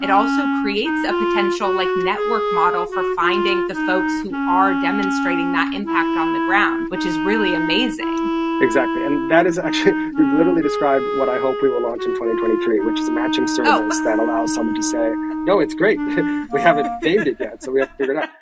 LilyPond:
\new Staff \with { instrumentName = "clarinet" } { \time 4/4 \tempo 4 = 113 cis'4. dis'8 f'4 fis'4 | gis'4. fis'8 f'4 dis'4 | cis'2. e'4~ | e'4 dis'2 e'4~ |
e'2 dis'4 cis'4 | gis'2~ gis'8 fis'8 f'4 | dis'1~ | dis'2 d'4 ais4 | }